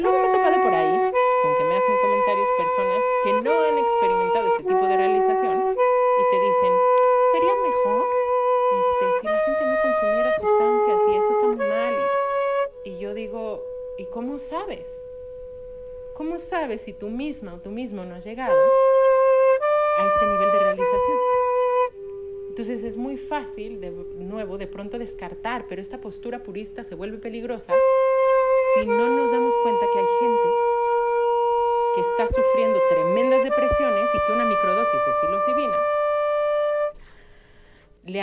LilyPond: \new Staff \with { instrumentName = "saxophone" } { \time 4/4 \tempo 4 = 52 fis'4 b'2 ais'4 | fis'4 b'2. | dis''4 gis'4 cis''4 b'4~ | b'1 |
c''4 d''4 b'4 g'4~ | g'1 | c''4 ais'2. | c''4 d''2. | }